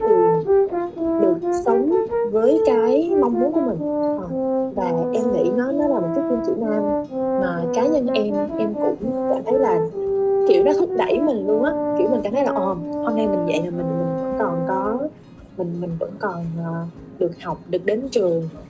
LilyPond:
\new Staff \with { instrumentName = "horn" } { \time 4/4 \tempo 4 = 127 a'4 g'8 f'8 e'4 f'8 g'8 | a'8 ais'8 a'4. g'8 f'8 e'8 | d'4 c'4 b2 | e'2 d'4 c'4 |
b4 c'8 d'8 e'8 d'8 c'4 | a'4 g'2 fis'8 e'8 | d'2 cis'4 d'4~ | d'4 c'2. | }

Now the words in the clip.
quyền được sống với cái mong muốn của mình. À, và em nghĩ nó nó là một cái kim chỉ nam mà cá nhân em em cũng cảm thấy là kiểu nó thúc đẩy mình luôn á. Kiểu mình cảm thấy là ồ hôm nay mình dậy là mình mình vẫn còn có mình mình vẫn còn uh, được học được đến trường